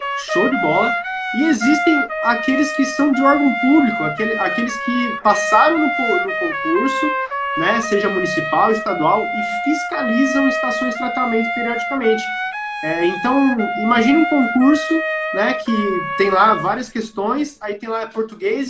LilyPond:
\new Staff \with { instrumentName = "trumpet" } { \time 4/4 \tempo 4 = 115 cis''8 dis''8 f''4 fis''4 f''4 | dis''2 f''2 | dis''4 cis''4 dis''4 f''4 | dis''8 cis''8 c''4 cis''4 dis''4~ |
dis''4 f''2 dis''4~ | dis''4 f''2 fis''4 | gis''2 f''2 | dis''2 cis''2 | }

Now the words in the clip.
Show de bola. E existem aqueles que são de órgão público, aquele, aqueles que passaram no, no concurso, né, seja municipal, estadual, e fiscalizam estações de tratamento periodicamente. É, então, imagine um concurso né, que tem lá várias questões, aí tem lá português,